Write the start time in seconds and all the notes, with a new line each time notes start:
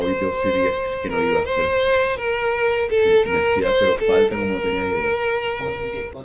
0.00 C5
1.09 A#4
1.45 C5
2.17 A#4
2.90 A4
3.25 A#4
3.61 C5
3.99 A4
4.30 A#4